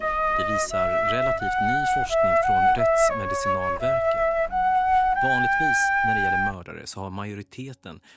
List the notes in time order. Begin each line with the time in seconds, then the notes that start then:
0.00 D#5
0.70 E5
1.39 F#5
2.09 E5
2.42 F#5
2.77 E5
3.09 C#5
3.79 E5
4.49 F#5
5.14 G5